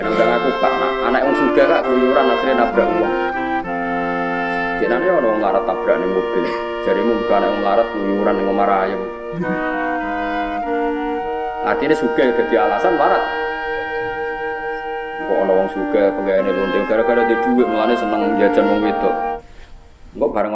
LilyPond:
<<
  \new Staff \with { instrumentName = "flute" } { \time 4/4 \tempo 4 = 99 f''4 e''4 d''4 e''4 | f''4 g''4 f''2 | c''4 d''2.~ | d''2.~ d''8 dis''8 |
f''2 fis''4. g''8~ | g''1~ | g''2. gis''4 | g''4 f''2 g''4 | }
  \new Staff \with { instrumentName = "oboe" } { \time 4/4 c''2 a'8 b'8 c''4~ | c''8 ais'16 a'16 ais'8 g'8 a'2~ | a'4 ais'2.~ | ais'2.~ ais'8 fis'8~ |
fis'8 b'4 ais'2~ ais'8~ | ais'1~ | ais'2. c''4 | g'4 c''4 ais'2 | }
  \new Staff \with { instrumentName = "clarinet" } { \time 4/4 a'4 g'4 f'4 g'4 | c'8 f'4 e'8 c'2 | f'1~ | f'2.~ f'8 dis'8~ |
dis'4. d'4 dis'4.~ | dis'1~ | dis'1~ | dis'2 d'4 ais4 | }
  \new Staff \with { instrumentName = "bassoon" } { \time 4/4 f4 c'4 d'4 c'8 ais8 | a8 g16 f16 c'8 c8 f2~ | f4 ais2.~ | ais2.~ ais8 b8~ |
b8 gis4 ais4 dis4.~ | dis1~ | dis4 dis'4 d'4 c'4 | ais4 gis4 ais4 dis4 | }
>>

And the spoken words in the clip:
nang aku kak, nak anak yang suga kak keluyuran akhirnya nabrak uang. Kenane ana wong melarat tabrak ning mobil. Jarimu bukan yang melarat keluyuran ning omah ayam. Artinya suka jadi alasan melarat. Kok ana wong suka penggaweane lonte gara-gara dia duit melane seneng jajan wong wedok. Engko bareng